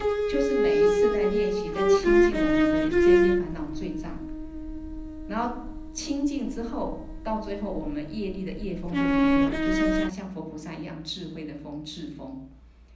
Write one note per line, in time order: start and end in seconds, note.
0.00 1.73 G#4
1.74 2.03 G4
2.03 2.32 F4
2.32 2.90 D#4
2.90 3.45 F4
3.45 8.93 D#4
8.93 9.51 C#4
9.51 10.09 D#4